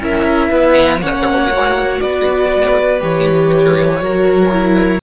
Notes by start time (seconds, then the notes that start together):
0.00 C#4 E4 A#4 E5
0.50 B3 B4
0.99 A#3 C#4 C#5 F#5
1.52 F#4
2.00 B3 B4 D5
2.99 E3 G4 C#5
4.01 F#3 F#4 A#4
4.51 E4